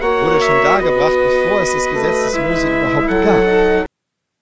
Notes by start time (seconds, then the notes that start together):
0.00 A#3 F#4 C#5 F#5
0.40 E5
0.78 B3 B4 D#5
1.93 A3
2.32 G#3 E4 E5
3.08 F#3 A4 F#5
3.45 D#4